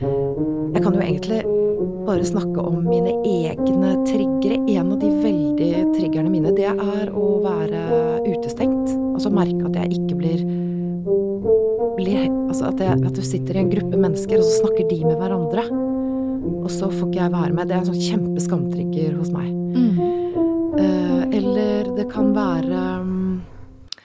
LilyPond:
\new Staff \with { instrumentName = "tuba" } { \time 4/4 \tempo 4 = 84 cis8 dis8 f8 fis8 gis8 fis8 f4 | ais4 c'2 d'4 | dis'4 g4 gis4 ais4 | c'4 f2~ f8 g8 |
a8 ais8 c'4 c4 f8 g8 | a4 ais4 c'4 f4~ | f1 | f'8 e'8 d'8 c'8 b4 c'4 | }